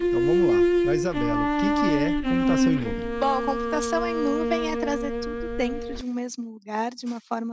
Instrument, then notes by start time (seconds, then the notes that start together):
viola
0.00 F4
1.13 D4
2.23 C4
2.83 A#3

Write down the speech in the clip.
Então vamos lá. Para Isabela, o que, que é computação em nuvem? Bom, computação em nuvem é trazer tudo dentro de um mesmo lugar, de uma forma